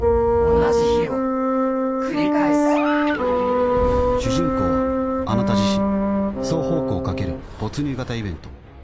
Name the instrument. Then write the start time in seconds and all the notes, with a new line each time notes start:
bassoon
0.00 A#3
1.08 C4
2.12 D4
3.16 B3
4.21 C4
5.28 G3
6.32 C3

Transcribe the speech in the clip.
同じ日を繰り返す。主人公はあなた自身。双方向かける没入型イベント。